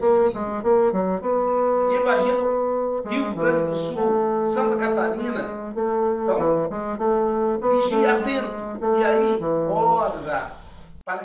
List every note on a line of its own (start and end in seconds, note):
0.00 0.30 A#3
0.34 0.63 G#3
0.63 0.92 A#3
0.92 1.21 F#3
1.21 3.03 B3
3.04 3.34 G#3
3.34 3.94 E3
3.94 5.15 A3
5.15 5.75 G#3
5.75 6.35 A3
6.38 6.68 E3
6.70 6.98 G#3
6.98 7.58 A3
7.60 7.89 B3
7.89 8.18 A3
8.18 8.79 G#3
8.80 9.39 A3
9.39 9.99 E3